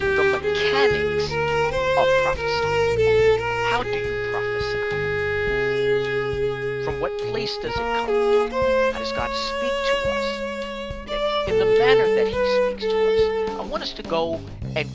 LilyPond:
\new Staff \with { instrumentName = "violin" } { \time 4/4 \tempo 4 = 141 g'4 gis'2 ais'4 | c''4. ais'4. a'4 | ais'4 gis'2.~ | gis'1~ |
gis'2 ais'4 gis'4 | c''4 cis''2.~ | cis''2 d''4 a'4~ | a'4 b'4 a'2 | }